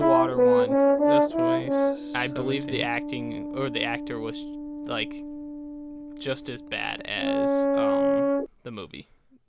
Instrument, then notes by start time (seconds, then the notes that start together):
horn
0.00 E4
0.34 B3
0.66 C#4
0.97 D4
1.30 E4
1.64 C#4
1.96 D4
7.16 C#4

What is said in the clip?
of Water won. That's 20. I believe the acting or the actor was like just as bad as um the movie.